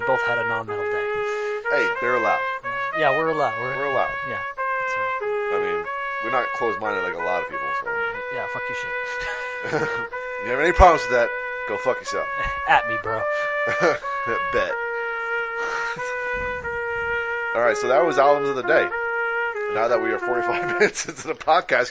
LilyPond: \new Staff \with { instrumentName = "trumpet" } { \time 4/4 \tempo 4 = 92 ais'4 gis'4. ais'8 c''4 | cis''8 dis''8 cis''2 c''4 | gis'4 cis''4. ais'8 b'8 cis''8 | ais'8 b'2~ b'8 ais'8 b'8~ |
b'2~ b'8 cis''4 d''8 | a'16 d''4~ d''16 cis''4 ais'4.~ | ais'8 b'4 ais'4. gis'8 fis'8 | gis'8 f'8 ais'4 gis'8 fis'8 f'4 | }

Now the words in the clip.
both had a non-metal day. Hey, they're allowed. Yeah, yeah, we're allowed. We're, We're allowed. Yeah. So I mean, we're not closed-minded like a lot of people. So, yeah, fuck you, shit. if you have any problems with that, go fuck yourself. At me, bro. Bet. All right, so that was albums of the day. Now that we are 45 minutes into the podcast,